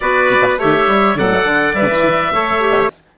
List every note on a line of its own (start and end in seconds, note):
0.00 0.57 B3
0.00 0.58 F#4
0.00 0.59 B4
0.00 0.57 D5
0.57 0.86 A3
0.57 1.16 G4
0.57 1.16 C#5
0.57 1.18 E5
0.87 1.16 G3
1.16 1.44 F#3
1.16 1.74 A4
1.16 2.33 D5
1.16 1.74 F#5
1.44 1.73 D3
1.74 1.88 G3
1.74 2.33 B4
1.74 2.89 E5
1.89 2.32 E3
2.33 2.89 A3
2.33 2.60 A4
2.33 2.89 C#5
2.60 2.89 G4